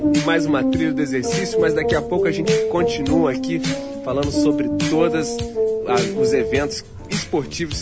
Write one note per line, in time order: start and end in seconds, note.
0.00 0.59 D4
0.59 1.21 C4
1.23 1.50 A#3
1.50 1.81 A3
1.81 2.12 A#3
2.14 2.44 G3
2.44 2.75 A3
2.78 3.07 A#3
3.07 3.67 C4
3.67 4.29 C#4
4.33 4.92 D4
4.92 5.54 A#3
5.54 5.85 A3
5.87 6.14 G3
6.14 6.76 A3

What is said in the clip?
e mais uma trilha do exercício, mas daqui a pouco a gente continua aqui falando sobre todos os eventos esportivos